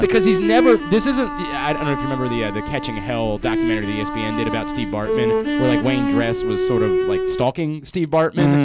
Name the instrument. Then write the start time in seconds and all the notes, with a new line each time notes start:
viola
0.01 F#4
0.41 E4
0.79 D4
3.42 E4
3.81 D4
5.05 A3
5.45 D4
5.83 C#4
6.23 F#4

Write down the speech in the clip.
Because he's never. This isn't. I don't know if you remember the uh, the Catching Hell documentary that E ESPN did about Steve Bartman, where like Wayne Dress was sort of like stalking Steve Bartman,